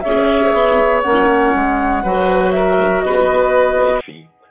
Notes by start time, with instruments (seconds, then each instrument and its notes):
0.00 bassoon C#4, clarinet G#4, oboe C#5, flute E5
0.53 bassoon B3
1.01 bassoon A#3, clarinet C#4, flute F#5
1.54 bassoon G#3
2.03 bassoon F#3, clarinet F#4, oboe B4
2.51 oboe A#4, flute E5
3.00 bassoon B3, oboe B4, flute D#5